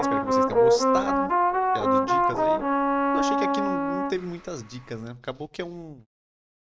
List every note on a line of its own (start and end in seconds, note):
0.00 0.25 C#4
0.25 0.51 C4
0.52 0.78 A#3
0.78 1.03 C4
1.03 1.29 C#4
1.29 1.53 F4
1.53 1.79 F#4
1.82 2.07 C4
2.07 2.33 F4
2.36 2.60 D#4
2.60 4.15 C#4